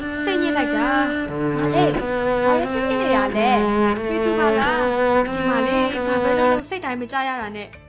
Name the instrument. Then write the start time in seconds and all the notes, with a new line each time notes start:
cello
0.00 D4
1.28 D3
2.00 B3
2.63 C4
3.32 G#3
3.96 A3
4.64 B3
5.25 C4
5.93 B3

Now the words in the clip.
စိတ်ညစ်လိုက်တာမလေးဘာရဲစိတ်ညစ်နေတာလဲမေသူပါလားဒီမှာလေဘာပဲလုံးလုံးစိတ်တိုင်းမကြရတာနဲ့